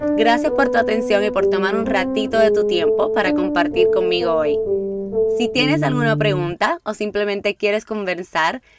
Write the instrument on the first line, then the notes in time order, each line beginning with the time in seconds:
tuba
0.00 D4
0.46 B3
1.38 G3
1.85 C4
2.34 G#3
2.79 A3
3.24 D4
3.73 A3
4.19 A#3
4.42 A3
4.65 G3
5.12 A3
5.55 D3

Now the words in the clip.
Gracias por tu atención y por tomar un ratito de tu tiempo para compartir conmigo hoy. Si tienes alguna pregunta o simplemente quieres conversar,